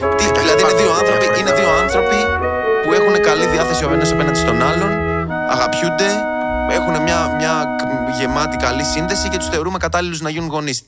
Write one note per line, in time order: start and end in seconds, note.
0.00 0.46 C#4
0.00 0.94 E4
0.00 0.47 G#4
0.00 0.97 C#5
0.46 0.94 A3
0.46 0.95 C#5
0.94 1.43 G#3
0.94 1.90 G#4
0.94 1.44 C5
0.94 1.45 D#5
1.44 1.91 C#4
1.44 2.40 C#5
1.44 1.89 E5
1.89 2.39 A#3
1.89 2.87 F#4
1.89 2.37 F#5
2.40 2.63 B3
2.40 9.58 B4
2.40 3.85 D#5
2.63 2.87 A3
2.87 3.36 G#3
2.87 3.35 G#4
3.36 3.84 B3
3.36 3.58 A4
3.58 3.82 F#4
3.85 5.28 E3
3.85 5.26 G#4
3.85 5.28 E5
5.26 9.58 B3
5.26 9.58 D#4
5.26 9.58 F#5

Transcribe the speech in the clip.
Εντάξει, Δηλαδή είναι δύο, υπάρχουν άνθρωποι, διαφορετικά είναι δύο πράγματα. άνθρωποι που έχουν καλή διάθεση ο ένας απέναντι στον άλλον, αγαπιούνται, έχουν μια, μια κ- γεμάτη καλή σύνδεση και τους θεωρούμε κατάλληλους να γίνουν γονείς.